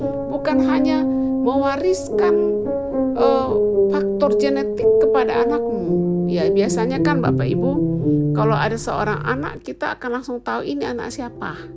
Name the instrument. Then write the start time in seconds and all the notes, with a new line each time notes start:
tuba
0.00 C#4
0.49 C4
1.55 C#4
2.11 G#3
2.65 C#4
2.92 C4
3.16 A#3
3.48 G#3
3.73 G3
4.25 G#3
4.80 A3
5.32 A#3
5.86 F3
6.39 G3
6.66 F3
6.95 E3
7.24 C3
7.49 F3
7.73 E3
8.02 D3